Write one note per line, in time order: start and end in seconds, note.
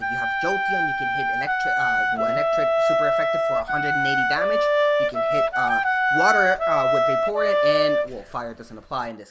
0.00 1.46 G5
1.46 2.17 F#5
2.17 3.63 E5
3.67 4.37 F#5
4.37 5.10 D5
5.13 5.49 E5
5.52 5.68 F#5
5.68 5.83 G5
5.83 6.57 F#5
6.58 7.31 E5
7.34 8.07 D5